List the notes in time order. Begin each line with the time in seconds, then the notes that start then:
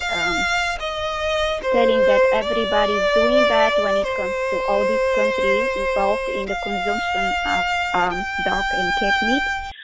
0.00 F5
0.79 D#5
1.62 C5
2.41 D5
4.03 C5
6.47 F5
8.10 G5